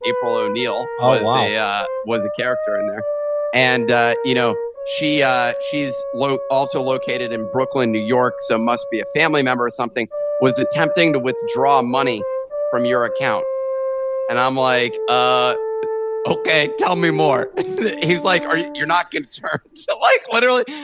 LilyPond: \new Staff \with { instrumentName = "horn" } { \time 4/4 \tempo 4 = 101 b'4 ais'2 c''8 d''8 | dis''4 d''4 ais'2 | cis''1~ | cis''1~ |
cis''4 d''2 ais'4 | b'8 c''8 d''4 c''2~ | c''8 ais'8 a'2.~ | a'8 g'4 fis'8 d'2 | }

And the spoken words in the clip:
April O'Neil Oh, was wow. a uh, was a character in there, and uh, you know she uh, she's lo- also located in Brooklyn, New York, so must be a family member or something. Was attempting to withdraw money from your account, and I'm like, uh, okay, tell me more. He's like, are you, you're not concerned? like literally,